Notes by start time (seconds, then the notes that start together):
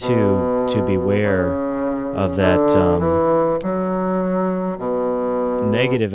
0.01 B2
1.22 C#3
2.39 D3
2.98 E3
3.63 F#3
4.77 B2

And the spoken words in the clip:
to to beware of that um, negative